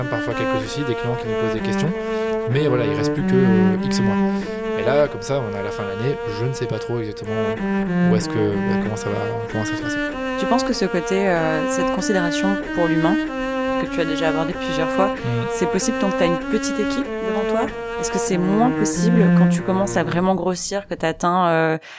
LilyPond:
\new Staff \with { instrumentName = "cello" } { \time 4/4 \tempo 4 = 95 d'8 c'8 ais4 a8 g8 a4 | d4 fis4 g4 a4 | ais2.~ ais8 a8 | g8 f8 dis8 g8 ais4 dis'8 d'8 |
c'4 ais4 c'4 d'4 | dis'4 c'4 cis'4 c'4 | ais4 c'4 cis'4 a4 | ais4 dis4 f4 ais,4 | }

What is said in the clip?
même parfois quelques soucis, des clients qui nous posent des questions, mais voilà, il reste plus que euh, X mois. Mais là, comme ça, on est à la fin de l'année, je ne sais pas trop exactement où est-ce que, bah, comment ça va, comment ça se passer. Tu penses que ce côté, euh, cette considération pour l'humain, que tu as déjà abordé plusieurs fois. Mm. C'est possible tant que tu as une petite équipe devant toi? Est-ce que c'est moins possible quand tu commences à vraiment grossir, que tu atteins euh,